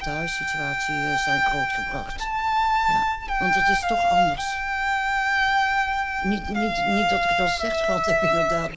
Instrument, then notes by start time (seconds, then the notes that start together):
violin
0.00 G5
2.19 A5
3.28 G5
3.82 F5
4.37 G5
6.54 F5
7.59 E5